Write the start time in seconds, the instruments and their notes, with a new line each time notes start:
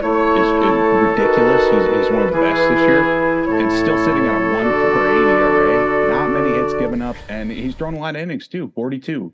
0.00 bassoon A3, clarinet E4, flute C#5, oboe C#5
0.60 oboe A4
1.14 bassoon D#3, clarinet F#4, flute B4
2.30 bassoon E3, clarinet E4, oboe G#4
3.45 bassoon A2, oboe A4, flute C#5
4.60 bassoon D3, clarinet F#4, flute D5